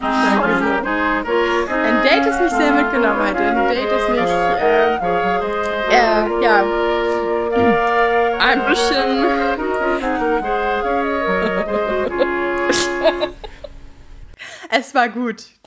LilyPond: <<
  \new Staff \with { instrumentName = "flute" } { \time 4/4 \tempo 4 = 144 gis'4. ais'8 c''4 cis''4 | dis''4 f''2 cis''4 | f''4 dis''4 f''4 fis''4 | f''4 dis''2 d''4~ |
d''2 f''2 | fis''2 f''4 dis''4 | fis''2 f''8 dis''4.~ | dis''4 cis''2. | }
  \new Staff \with { instrumentName = "oboe" } { \time 4/4 dis'4 f'8 g'8 gis'4 ais'4 | gis'4. fis'8 f'2 | gis'8 ais'8 c''4 d''16 cis''8. dis''4 | cis''4 c''2 ais'4~ |
ais'2 d''2 | cis''8 c''8 cis''8 dis''8 cis''8 c''8 ais'4 | gis'8 ais'8 c''4 cis''2 | c''4 gis'2. | }
  \new Staff \with { instrumentName = "clarinet" } { \time 4/4 c'4 cis'4 dis'4 f'4 | dis'4 cis'4 c'4 cis'8 dis'8 | f'8 fis'8 gis'2 ais'4 | gis'2 fis'8 f'4.~ |
f'2 ais'2~ | ais'4. gis'4. fis'8 f'8 | dis'4 gis'2 ais'4 | gis'8 fis'8 f'2. | }
  \new Staff \with { instrumentName = "bassoon" } { \time 4/4 gis8 g8 f8 cis8 gis4 ais4 | c'4 cis'4 a4 ais8 b8 | cis'4 gis4 f4 dis4 | f8 fis8 gis4 a4 ais4~ |
ais1~ | ais8 gis8 ais8 c'8 cis'4 dis'8 cis'8 | c'8 ais8 gis4 cis'4 fis4 | gis4 cis2. | }
>>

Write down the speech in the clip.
Sagen wir so. Ein Date, das mich sehr mitgenommen hat. Ein Date, das mich, äh, äh, ja, ein bisschen. es war gut.